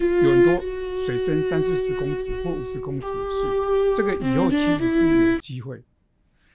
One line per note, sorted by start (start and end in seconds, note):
0.00 0.59 F4
0.59 2.99 F#4
3.01 4.21 G4
4.21 4.50 C4
4.50 4.79 D4
4.79 5.39 E4